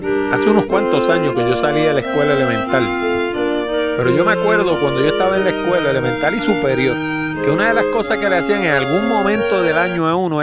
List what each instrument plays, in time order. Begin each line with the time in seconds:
0.00 tuba G3, clarinet D4 G4, violin A#4
0.67 tuba A3, clarinet C4 F4, violin C5
1.33 clarinet A#3, tuba A#3, violin D5
2.01 clarinet C4 C5, violin E5
2.66 clarinet F4, violin F5
3.00 tuba A3
3.32 tuba A#3, clarinet D4, violin D5
3.65 clarinet D#4 A#4
4.00 tuba F3, clarinet F4, violin C5
4.32 clarinet A4
4.67 tuba A#3, clarinet A#4, violin D5
4.97 tuba G#3
5.32 tuba G3, clarinet D#4, violin D#5
5.65 tuba D#3
6.01 tuba A#3, violin F5
6.34 clarinet D4
6.66 tuba D#3, clarinet D#4, violin G5
7.34 tuba G#3, clarinet G#4, violin C5
8.00 tuba C#4, clarinet C#4, violin F5
8.65 clarinet G#4 C#5
8.99 tuba C4
9.31 tuba A#3, clarinet A#4, violin G5